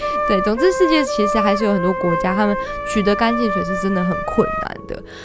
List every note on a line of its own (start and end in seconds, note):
0.00 0.50 D5
0.56 1.06 C5
1.06 1.59 D5
1.59 2.65 C5
2.65 4.24 D5
4.24 4.64 D#5